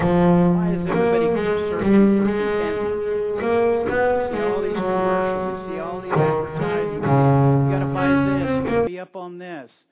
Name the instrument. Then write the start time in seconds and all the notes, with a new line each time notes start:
double bass
0.00 F3
0.93 A#3
1.35 G#3
1.82 G3
2.26 G#3
3.41 A#3
3.89 B3
4.33 G#3
4.75 F#3
6.15 D#3
6.59 G#3
7.05 C#3
7.96 C#4
8.42 C4
8.67 A#3